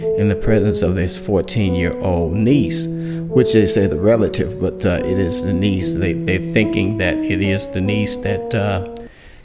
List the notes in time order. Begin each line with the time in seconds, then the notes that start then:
0.00 A3
0.42 G#3
0.83 F#3
1.65 B3
2.50 E3
3.29 A3
4.12 F#3
4.96 B3
5.78 E3
6.61 E4
7.00 D#4
7.43 C#4
7.84 B3
8.24 A#3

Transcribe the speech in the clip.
in the presence of his 14 year old niece, which they say the relative, but uh, it is the niece. They, they're thinking that it is the niece that uh,